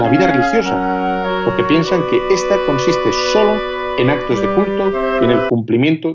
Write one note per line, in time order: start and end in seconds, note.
0.00 1.22 C#4
0.00 0.62 C#4
0.00 0.63 G#4
0.00 0.62 F5
0.62 1.85 F#3
0.62 1.85 A#4
0.62 1.24 F#5
1.24 4.31 F#4
1.24 1.83 C#5
1.83 4.30 B3
1.83 4.91 B4
1.83 4.89 D5
4.30 4.91 G3
4.30 5.50 G4
4.91 5.50 C4
4.91 5.21 C5
4.91 5.50 E5
5.21 5.50 B4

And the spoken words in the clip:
la vida religiosa, porque piensan que ésta consiste solo en actos de culto y en el cumplimiento